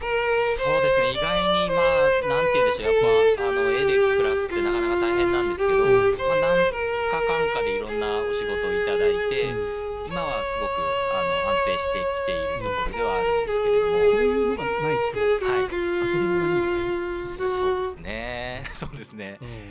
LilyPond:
\new Staff \with { instrumentName = "violin" } { \time 4/4 \tempo 4 = 107 ais'4 c''4 d''4 c''4 | b'4 a'4 g'2 | f'2 g'4 c''4 | ais'2 gis'2~ |
gis'2 cis''2~ | cis''2~ cis''8 b'8 ais'4 | gis'2 ais'4 gis'8 fis'8 | f'2. fis'4 | }